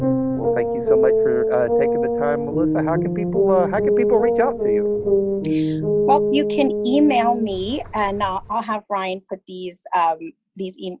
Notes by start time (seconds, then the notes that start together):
0.00 C4
0.42 A#3
0.84 A3
1.67 A#3
2.51 D#3
2.94 F3
3.33 G3
3.77 G#3
4.18 A#3
4.58 G#3
5.05 G3
5.41 D#3
5.81 G#3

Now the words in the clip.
Well, thank you so much for uh, taking the time, Melissa. How can people uh, how can people reach out to you? Well, you can email me, and uh, I'll have Ryan put these um, these e-